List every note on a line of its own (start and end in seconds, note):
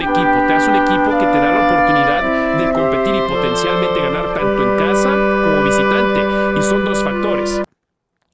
0.00 2.20 B3
0.00 2.19 D4
0.00 1.09 G4
0.00 1.11 G5
1.09 2.73 D5
1.09 2.19 F5
2.19 3.27 C4
2.19 2.74 E4
2.19 3.28 E5
2.75 3.29 G4
2.75 4.37 C5
3.27 4.36 F3
3.27 4.39 A4
3.27 7.64 D5
4.37 7.64 G3
4.37 7.10 G4
4.37 7.64 B4
7.10 7.64 F4